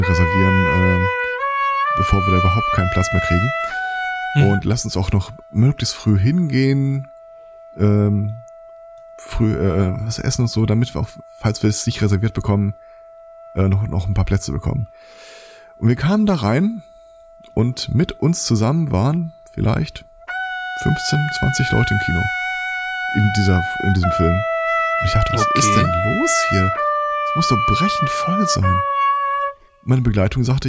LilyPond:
\new Staff \with { instrumentName = "trumpet" } { \time 4/4 \tempo 4 = 65 b'4. cis''8 d''4 e''4 | fis''4 e''2.~ | e''1~ | e''1~ |
e''1~ | e''2 fis''2~ | fis''2 e''4. d''8 | e''4 d''2 cis''4 | }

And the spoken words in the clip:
reservieren, äh, bevor wir da überhaupt keinen Platz mehr kriegen. Hm. Und lass uns auch noch möglichst früh hingehen, ähm, früh äh, was essen und so, damit wir auch, falls wir es nicht reserviert bekommen, äh, noch, noch ein paar Plätze bekommen. Und wir kamen da rein und mit uns zusammen waren vielleicht 15, 20 Leute im Kino. In dieser, in diesem Film. Und ich dachte, was okay. ist denn los hier? Das muss doch brechend voll sein. Meine Begleitung sagte,